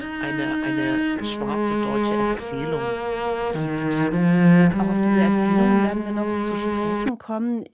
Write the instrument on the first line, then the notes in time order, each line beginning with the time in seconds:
cello
0.00 D#4
1.20 G#3
2.37 A#3
3.53 D#3
4.11 F3
4.72 G3
5.89 G#3